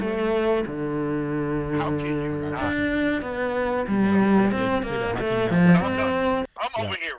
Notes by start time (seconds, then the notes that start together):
0.00 A3
0.66 D3
2.58 D4
3.21 B3
3.87 G3
4.51 C4
4.82 A#3
5.19 A3
5.50 F3
5.79 C4